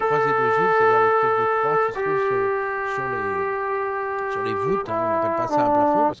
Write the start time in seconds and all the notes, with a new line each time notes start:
0.00 A4
1.95 G4
4.86 E4
5.49 D4